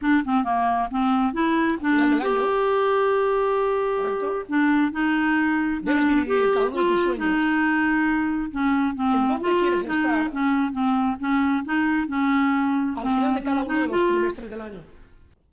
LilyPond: \new Staff \with { instrumentName = "clarinet" } { \time 4/4 \tempo 4 = 134 d'8 c'8 ais4 c'4 e'4 | d'4 g'2.~ | g'2 d'4 dis'4~ | dis'4 d'4 g'4 f'4 |
dis'2. cis'4 | c'4 f'4 dis'4 cis'4 | c'4 cis'4 dis'4 cis'4~ | cis'4 c'4 cis'8 dis'8 f'4 | }